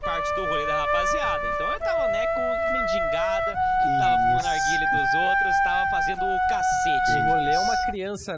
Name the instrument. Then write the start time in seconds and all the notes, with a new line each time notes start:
flute
0.02 D5
1.80 E5
3.53 F#5
4.42 G5
6.15 F#5